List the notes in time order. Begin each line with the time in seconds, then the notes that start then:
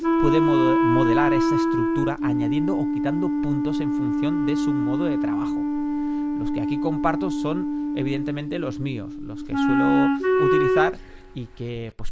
0.00 E4
2.14 D4
9.50 C#4
10.20 F#4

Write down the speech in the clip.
puede modelar esa estructura añadiendo o quitando puntos en función de su modo de trabajo. Los que aquí comparto son evidentemente los míos, los que suelo utilizar y que pues